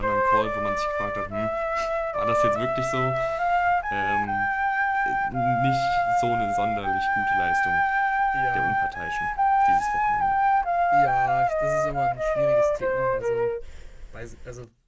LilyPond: \new Staff \with { instrumentName = "flute" } { \time 4/4 \tempo 4 = 141 c''4 d''2 e''4~ | e''4 d''4 e''2 | f''4 gis''4 g''2~ | g''8 f''2.~ f''8 |
g''1~ | g''4 gis''4 g''4 gis''4 | g''4 f''4 g''8 f''8 dis''4 | f''8 dis''8 d''4 c''4 ais'4 | }